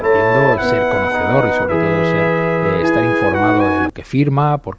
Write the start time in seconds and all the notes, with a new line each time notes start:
0.00 A3 E4 C#5 A5
0.57 B3 B4 F#5
1.12 D#4
1.68 E3 G#4 E5
2.80 E4 G#5
3.33 D#4 F#4 F#5
3.60 G#5